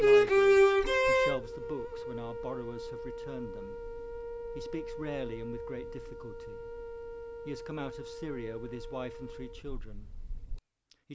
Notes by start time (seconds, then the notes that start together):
0.00 G#4
0.29 G4
0.86 C5
1.39 A#4